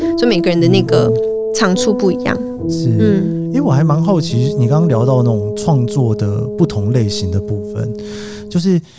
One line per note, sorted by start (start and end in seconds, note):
0.00 0.86 E4
0.86 1.72 A3
1.73 2.59 B3
2.59 4.29 E3
4.29 8.57 G#3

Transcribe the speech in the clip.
所以每个人的那个长处不一样。嗯、是，嗯，因为我还蛮好奇，你刚刚聊到那种创作的不同类型的部分，就是